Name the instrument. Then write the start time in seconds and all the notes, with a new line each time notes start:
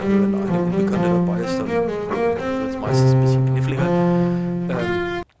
double bass
0.00 G3
0.48 F3
0.70 G3
0.94 F3
1.42 C4
1.67 A#3
1.87 G#3
2.14 A#3
2.38 C4
2.86 C3
3.78 F3
4.79 F4